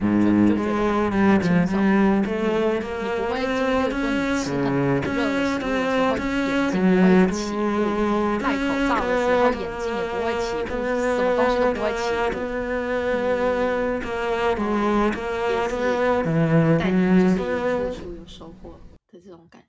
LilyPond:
\new Staff \with { instrumentName = "cello" } { \time 4/4 \tempo 4 = 107 gis,4 gis4 g8 f8 g4 | a4 ais4 c'4 cis'4 | cis4 cis'4 c'4 cis'4 | fis4 gis2 cis'4 |
b4 ais2 b4~ | b4 ais4 b2~ | b4 ais4 gis4 ais4 | b4 e4 fis4 b4 | }